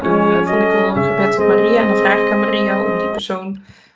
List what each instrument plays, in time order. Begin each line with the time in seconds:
0.00 tuba F3, trombone C#4, horn G#4, trumpet C#5
0.46 tuba F#3, horn A4, trumpet D#5
0.93 tuba C#3, horn G#4, trumpet E5
1.35 tuba G#3, trombone C4, trumpet D#5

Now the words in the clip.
eh, van ik wil een gebed tot Maria. En dan vraag ik aan Maria om die persoon